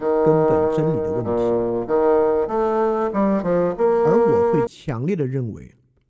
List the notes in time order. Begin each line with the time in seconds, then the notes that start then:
0.00 D#3
1.23 A#2
1.87 D#3
2.47 A3
3.12 G3
3.43 F3
3.77 A#3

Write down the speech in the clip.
根本真理的问题。而我会强烈的认为，